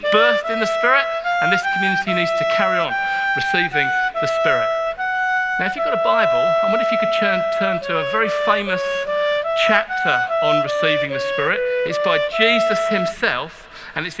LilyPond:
\new Staff \with { instrumentName = "clarinet" } { \time 4/4 \tempo 4 = 146 d''4 e''2 f''4 | g''4 e''2 g''4~ | g''4 fis''4 e''2 | fis''2 e''2~ |
e''2. cis''4 | d''4 cis''4 d''4 e''4 | fis''4 e''4 d''4 cis''4 | b'4 d''4 e''2 | }